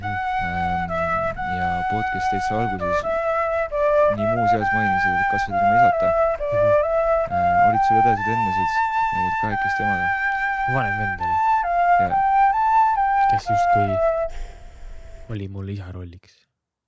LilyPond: \new Staff \with { instrumentName = "flute" } { \time 4/4 \tempo 4 = 134 fis''2 e''4 fis''4~ | fis''2~ fis''16 d''8 e''4~ e''16~ | e''16 d''4 e''8 f''8 g''4.~ g''16~ | g''16 f''4 e''4 d''4 e''8.~ |
e''16 f''4 g''4 a''4.~ a''16~ | a''4~ a''16 g''2~ g''8.~ | g''4 a''4 f''4 g''4 | a''4 g''4 f''4 e''4 | }